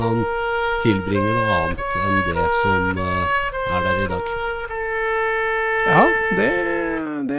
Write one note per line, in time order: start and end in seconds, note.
0.00 1.14 A#4
1.14 1.73 C5
1.77 2.34 C#5
2.34 2.93 A#4
2.95 3.52 C#5
3.52 4.09 C5
4.09 4.67 A#4
4.68 7.02 A4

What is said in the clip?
han tilbringer noe annet enn det som uh, er der i dag. Ja, det, det,